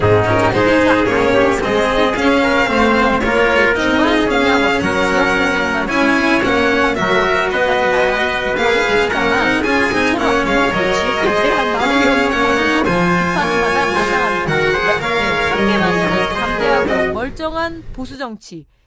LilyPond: <<
  \new Staff \with { instrumentName = "violin" } { \time 4/4 \tempo 4 = 112 gis'8 ais'8 c''4 cis''4 dis''4 | f''2 cis''4 dis''4 | f''4 fis''2 gis''4 | fis''4 e''4 dis''2 |
f''4 fis''4 gis''4 fis''8 f''8 | dis''2 f''4 fis''4 | gis''2. fis''4 | f''4 dis''2 cis''8 dis''8 | }
  \new Staff \with { instrumentName = "trumpet" } { \time 4/4 dis'4 gis'4. g'8 gis'4~ | gis'8 ais'8 c''4 ais'4. gis'8~ | gis'4 ais'2 cis''4~ | cis''4 ais'4 b'2~ |
b'4 ais'4 gis'4 cis''4~ | cis''4 c''4 cis''2 | c''4 cis''4 c''4 ais'8 c''8 | cis''2~ cis''8 c''8 ais'8 dis''8 | }
  \new Staff \with { instrumentName = "cello" } { \time 4/4 c'8 cis'8 dis'4 cis'4 c'4 | cis'4 c'4 f'4 dis'4 | cis'2. e'4 | cis'4 fis'2. |
gis'4 cis'8 dis'8 f'8 dis'8 cis'4 | ais'4 gis'2 cis'8 dis'8 | f'2. fis'8 gis'8 | ais'4. gis'8 ais'8 gis'4 fis'8 | }
  \new Staff \with { instrumentName = "double bass" } { \time 4/4 gis,4 gis4 ais4 gis4 | cis'4 a4 ais4 c'4 | cis'4 fis2 cis'4 | ais4 fis4 b2 |
ais8 gis8 ais8 c'8 cis'8 c'8 ais8 gis8 | fis4 gis4 cis'4 ais4 | f4 ais4 gis4 dis4 | ais8 gis8 g8 f8 fis8 gis8 ais8 c'8 | }
>>